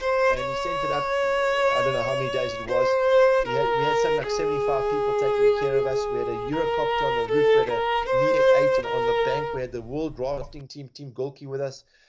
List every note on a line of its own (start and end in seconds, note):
0.00 0.36 C5
0.36 2.67 C#5
2.68 3.44 C5
3.44 4.21 A#4
4.23 6.51 G#4
6.51 7.28 A#4
7.28 7.66 A4
7.69 8.06 A#4
8.06 8.82 C5
8.82 9.59 A#4